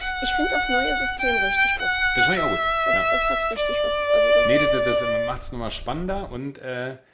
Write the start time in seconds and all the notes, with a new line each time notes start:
0.00 F#5
1.18 G5
1.79 F#5
2.36 E5
3.56 D5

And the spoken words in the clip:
ich finde das neue System richtig gut. Das fand ich auch gut. Das, ja. das hat richtig was. Also das, Nee, das, das macht es nochmal spannender und äh,